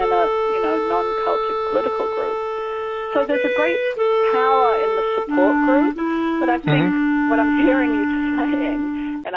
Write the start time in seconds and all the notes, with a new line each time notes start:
0.00 A4
3.30 B4
3.96 A4
5.27 D4
5.94 E4
6.63 D4